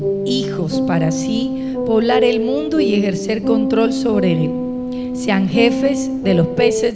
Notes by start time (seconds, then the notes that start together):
0.00 G3
0.70 C4
1.73 B3
2.08 A3
2.75 G3
3.43 C4
4.11 B3
5.53 C4
6.23 B3
6.56 A3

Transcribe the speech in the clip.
hijos para sí, poblar el mundo y ejercer control sobre él. Sean jefes de los peces